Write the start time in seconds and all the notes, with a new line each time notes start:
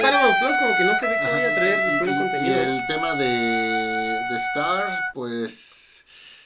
0.00 G#5
0.13 G5
0.49 F#5
1.02 E5
2.06 F#5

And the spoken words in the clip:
Paramount Plus como que no se ve que Ajá, vaya a traer y- buen y- contenido. Y el tema de, de Star, pues.